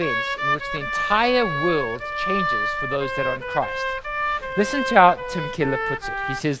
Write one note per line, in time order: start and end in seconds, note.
0.00 0.37 C#5
0.37 0.57 D5
0.59 0.79 C#5
0.80 1.20 D5
1.20 1.99 C#5
1.99 2.99 D5
2.99 3.39 C5
3.40 3.60 B4
3.61 4.01 C5
4.03 4.41 D5
4.41 5.17 C5
5.17 5.57 B4
5.59 5.99 A4
6.01 6.41 G4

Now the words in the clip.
events in which the entire world changes for those that are in Christ. Listen to how Tim Keller puts it. He says